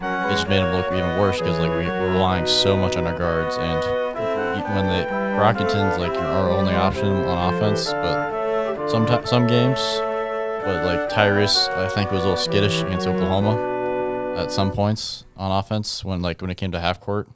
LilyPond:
<<
  \new Staff \with { instrumentName = "clarinet" } { \time 4/4 \tempo 4 = 130 fis''4 cis''4 dis''4 cis''4~ | cis''4 b'2 dis''4~ | dis''4 e''8 fis''8 g''2 | f''4 e''4 d''4 c''4~ |
c''4 f''4 e''4 d''4 | e''2. fis''4 | g''4 fis''4 d''4 cis''4~ | cis''4 b'2. | }
  \new Staff \with { instrumentName = "horn" } { \time 4/4 ais'8 b'8 cis''4. b'4. | ais'4 fis'2 b'4~ | b'4 a'4 b'2 | a'4 g'8 c''4 b'8 g'4 |
a'4 d''4 cis''4 a'4 | cis''2. d''4~ | d''4 cis''4 b'2 | ais'4 fis'2. | }
  \new Staff \with { instrumentName = "trombone" } { \time 4/4 cis'4 fis'2 gis'4 | fis'8 e'8 dis'2 fis'4~ | fis'4 e'4 d'4 e'8 d'8 | c'8 d'8 e'16 f'16 g'4 f'8 e'4 |
f'8 g'8 a'4.~ a'16 g'16 f'4 | a'1 | d'8 e'8 fis'2 g'4 | fis'8 e'8 d'2. | }
  \new Staff \with { instrumentName = "cello" } { \time 4/4 fis8 gis8 ais4 b4 e4 | fis4 b,2 b4~ | b4 c'4 b8 a8 g4 | a8 b8 c'4 g4 c4 |
f8 e8 d4 a4 d4 | a2. d'4 | b4 ais4 b4 e4 | fis4 b,2. | }
>>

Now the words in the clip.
it just made him look even worse because like we, we're relying so much on our guards and mm-hmm. when the Brockington's like your our only option on offense, but some some games, but like Tyrese, I think was a little skittish against Oklahoma at some points on offense when like when it came to half court.